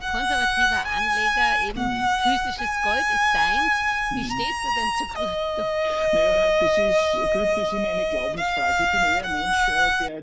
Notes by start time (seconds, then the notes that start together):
0.00 F#5
0.85 G#5
1.76 F#5
2.58 G#5
4.29 A#5
5.15 D#5
8.36 F5
9.23 F#5